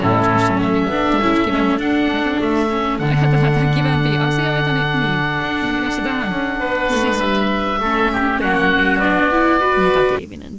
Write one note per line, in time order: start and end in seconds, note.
0.00 0.57 A2
0.00 0.90 C#4
0.00 0.61 E4
0.00 0.61 A4
0.57 0.86 A3
0.57 6.59 A4
0.57 1.79 E5
0.86 1.16 B3
0.86 1.21 D4
1.19 1.49 C#4
1.19 1.48 E4
1.48 1.77 A3
1.48 1.77 C#4
1.77 2.37 D4
1.77 2.67 D4
1.77 2.39 F#5
2.40 2.99 A3
2.40 2.98 E5
2.69 3.00 C#4
2.98 5.39 D3
2.98 7.82 D4
2.98 7.18 F#5
5.40 6.30 D4
6.30 6.60 C#4
6.59 6.90 B3
6.59 7.79 B4
6.90 7.20 A3
7.19 7.80 G3
7.19 8.38 E5
7.80 8.40 A3
7.80 9.02 C#4
7.80 8.11 A4
8.12 8.41 G4
8.40 8.96 A#3
8.40 9.59 F#4
8.40 8.99 F#5
8.96 10.16 B3
8.96 9.31 D4
8.96 10.19 D5
9.31 9.60 E4
9.59 10.19 F#4
9.59 10.19 B4